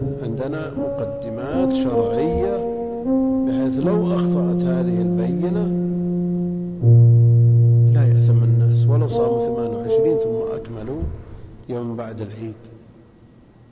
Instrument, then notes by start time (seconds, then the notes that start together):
tuba
0.00 C#3
0.76 C#4
1.52 C4
1.91 A#3
3.04 C4
3.80 F3
6.81 A#2
9.10 A#3
9.85 A3